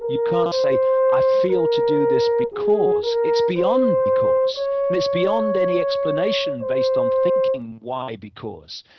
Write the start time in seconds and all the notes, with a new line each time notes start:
0.00 A#4
0.49 C5
1.48 A#4
2.52 G#4
3.02 A#4
3.54 C5
4.54 C#5
6.59 C5